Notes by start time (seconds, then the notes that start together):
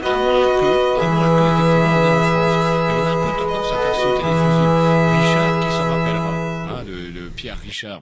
0.00 B3 F#4 B4 D#5
0.98 E3 G#4 E5
3.24 G#3
3.47 D#5
3.72 B3 A4
3.97 F#4
4.20 E3 G#4 E5